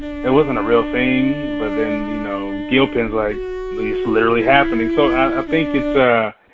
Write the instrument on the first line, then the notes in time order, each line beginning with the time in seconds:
viola
0.00 D4
3.30 F#4
4.39 E4
5.47 D4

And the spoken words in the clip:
it wasn't a real thing, but then you know Gilpin's like it's literally happening. So I, I think it's uh